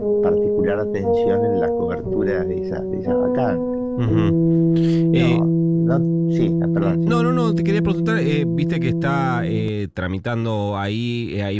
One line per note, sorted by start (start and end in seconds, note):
0.00 1.02 G#3
1.02 2.04 A#3
2.04 3.05 F#3
3.05 4.06 B3
4.07 9.67 E3